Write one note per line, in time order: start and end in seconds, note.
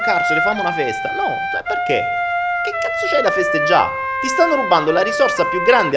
0.00 0.54 F5
0.55 1.62 G5
1.65 2.72 F5
2.72 3.25 E5
3.25 3.78 D5
3.78 4.86 C5
4.87 5.37 D5
5.37 5.90 C5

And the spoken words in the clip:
carcere, famo una festa. No, cioè, perché? Che cazzo c'è da festeggiare? Ti stanno rubando la risorsa più grande